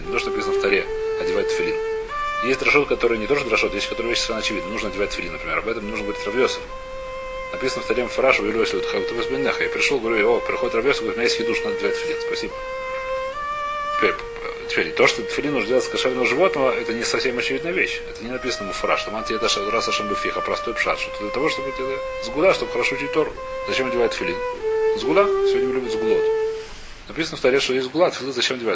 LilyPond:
\new Staff \with { instrumentName = "viola" } { \time 4/4 \tempo 4 = 72 g'4 a'4. d''8 c''4~ | c''2. b'4 | c''2 ais'2 | c''4 ais'2 c''4 |
d''4 ais'2.~ | ais'2 dis''4 d''4~ | d''4 c''2 b'4 | c''4 b'8 a'8 g'4 a'4 | }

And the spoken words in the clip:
не то, что написано в таре, одевает филин. Есть дрошот, который не тоже дрошот, есть которые вещи совершенно очевидны. Нужно одевать фили, например. Об этом не нужно говорить Равьосов. Написано в Тарем Фараш, Вилой Слют, Хавтубасбенеха. Я пришел, говорю, о, приходит Равьосов, говорит, у меня есть хидуш, надо одевать филин. Спасибо. Теперь, то, что филин нужно делать с кошерного животного, это не совсем очевидная вещь. Это не написано муфраш, что манти это раз ашамбефиха, простой пшат, что для того, чтобы это сгула, чтобы хорошо учить Тору. Зачем одевать филин? Сгула, сегодня мы любим сгулот. Написано в Таре, что есть сгула, филин зачем одевать?